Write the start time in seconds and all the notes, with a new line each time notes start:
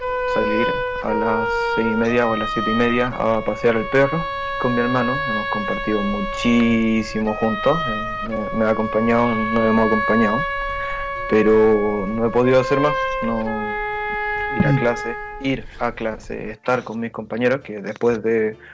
0.00 B4
1.07 A#4
2.06 D#5
3.11 C#5
7.25 D#5
8.30 C#5
12.42 C5
13.44 G#4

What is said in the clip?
salir a las seis y media o a las siete y media a pasear el perro con mi hermano. Hemos compartido muchísimo juntos. Me, ha acompañado, nos hemos acompañado. Pero no he podido hacer más. No ir a mm. clase, ir a clase, estar con mis compañeros que después de